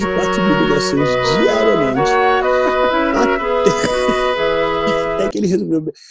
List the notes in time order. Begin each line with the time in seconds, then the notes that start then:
0.00 F#3 F#4 A#4 C#5
0.95 B3 B4 D#5
1.22 A#3
1.43 G#3 G#4 E5
1.94 A#3 F#4 C#5 F#5
2.40 B3 B4 D#5
2.89 C#4 E4 E5
3.13 F#4 A#4
3.38 B3 G#4 B4
3.85 F#4 D#5
4.33 E3 G#4 E5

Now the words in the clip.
de 4 mil ligações diariamente até, até que ele resolveu.